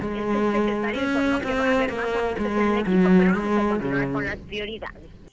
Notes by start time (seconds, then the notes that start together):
0.00 G#3
0.94 C#4
1.43 C4
1.89 A#3
2.38 G#3
2.86 F#3
3.33 G#3
3.79 C#3